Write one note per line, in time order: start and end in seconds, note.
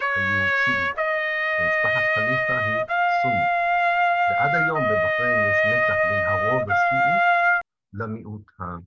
0.00 0.94 C#5
0.96 2.87 D#5
2.88 4.74 F5
4.74 6.65 D#5
6.68 7.61 F5